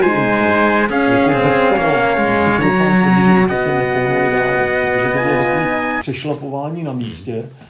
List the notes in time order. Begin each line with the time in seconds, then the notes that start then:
0.00 G#3 D#4 C5 G#5
0.89 C#4 G#4 F5
1.32 C4
1.76 A#3 C#5
2.17 G#3
2.61 F#3 F#4 A#5
3.48 B3 D#5 F#5
5.16 F4 G#5
5.62 D#4